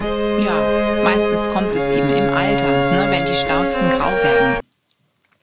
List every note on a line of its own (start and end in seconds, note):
0.00 1.70 G#3
0.00 4.02 G#4
0.00 1.75 C5
0.00 1.73 D#5
1.72 3.45 C#3
1.72 4.60 C#5
1.72 4.02 F5
3.48 3.72 C#4
3.72 4.01 C4
4.02 4.60 A#3
4.02 4.60 A#4
4.02 4.59 G5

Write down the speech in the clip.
Ja, Meistens kommt es eben im Alter, ne, wenn die Schnauzen grau werden.